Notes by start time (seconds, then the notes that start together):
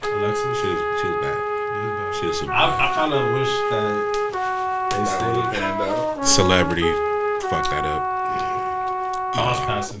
0.02 G#4
2.47 F#4
3.10 G#4
4.32 F#4
5.58 E4
5.87 D#4
6.16 C#4
6.80 G#4
7.42 F#4